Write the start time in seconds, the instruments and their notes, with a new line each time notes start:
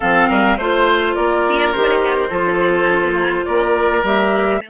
0.00 bassoon F3, clarinet C4, oboe A4, flute F5
0.28 bassoon G3, oboe A#4
0.57 bassoon A3, clarinet F4, oboe C5, flute C5
1.15 bassoon A#3, oboe A#4, flute D5
1.72 bassoon D#3, clarinet G4, flute C5
2.29 bassoon F3, clarinet F4, oboe A4
3.45 bassoon A#3, oboe A#4, flute D5
4.03 bassoon G3, clarinet G4, flute E5